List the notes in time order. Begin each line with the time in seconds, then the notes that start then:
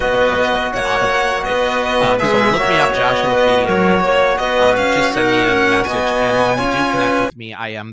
0.00 B3 F#4 B4 D#5
0.73 A#3 C#5 F#5
1.44 B3 B4 D#5
2.18 G#3 G#4 E5
2.54 A#3 F#4 C#5
2.93 B3 D#5
3.30 B4
3.64 F#3 A#4 C#5
4.00 A#3 C#5
4.37 B3 B4 D#5
4.76 C#4 F5
5.13 D#4 A#4 F#5
5.47 C#4
5.84 B3 D#5 G#5
6.57 C#4 F4 C#5
6.93 B4